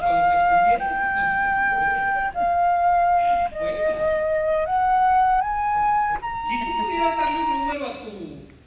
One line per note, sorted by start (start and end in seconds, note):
0.00 0.77 F5
0.78 2.32 G5
2.34 3.49 F5
3.51 4.65 D#5
4.65 5.41 F#5
5.41 6.17 G#5
6.21 7.72 A#5